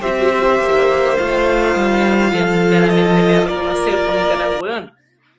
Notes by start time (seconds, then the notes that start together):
0.00 C4 G4 C5 E5
0.59 A#3
1.17 A3 F4 F5
1.75 G3
2.31 F3 A4
2.88 D#5
3.47 A#3 A#4 D5